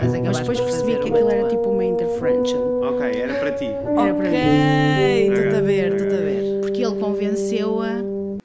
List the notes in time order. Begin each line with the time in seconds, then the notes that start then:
0.00 B2
0.54 B3
1.10 A#3
2.20 B3
3.29 C#4
3.84 D4
4.43 D3
4.94 G3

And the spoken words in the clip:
Mas Mas depois percebi que aquilo era tipo uma interference. Ok, era para ti. Era para mim. Ok, estou-te Ok, a ver, ok, estou-te a ver. Porque ele convenceu-a